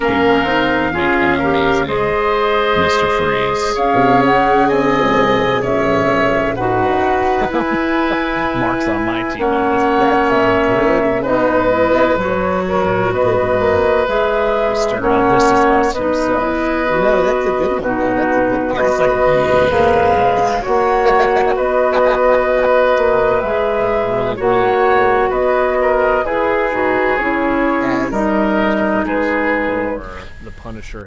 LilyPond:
<<
  \new Staff \with { instrumentName = "flute" } { \time 4/4 \tempo 4 = 64 f''2 dis''2 | f''8 fis''8 gis''4 e''4 fis''4 | gis''2 fis''4 e''4 | dis''4 cis''4 dis''4 e''4 |
fis''4 dis''2 b'4 | dis''4 f''4 fis''4 dis''4~ | dis''4 e''4 fis''4 dis''4 | b'4 cis''4 dis''4 b'4 | }
  \new Staff \with { instrumentName = "oboe" } { \time 4/4 ais'4 gis'8 ais'8 c''2 | cis''4 dis''4 cis''4 b'4~ | b'2 cis''2 | b'4. ais'8 b'2 |
cis''4 b'2 fis'4 | b'2 cis''4 b'4~ | b'2 cis''4 b'8 ais'8 | gis'2 ais'4 gis'4 | }
  \new Staff \with { instrumentName = "clarinet" } { \time 4/4 cis'8 dis'8 f'8 g'8 gis'2~ | gis'2. fis'4 | e'2 cis'2 | dis'8 e'8 fis'2 gis'4 |
cis'4 dis'8 e'8 fis'4 dis'4 | fis'4 gis'4 fis'2~ | fis'4 gis'4 fis'2 | gis'8 fis'8 e'4 dis'2 | }
  \new Staff \with { instrumentName = "bassoon" } { \time 4/4 ais8 c'8 cis'4 gis2 | cis'4 c'4 cis'4 dis'4 | e'2 ais2 | b4 fis4 b8 ais8 gis4 |
ais4 b2 b,4 | b4 ais8 gis8 ais4 b4~ | b8 ais8 gis4 ais4 b4 | e'8 dis'8 cis'4 g4 gis4 | }
>>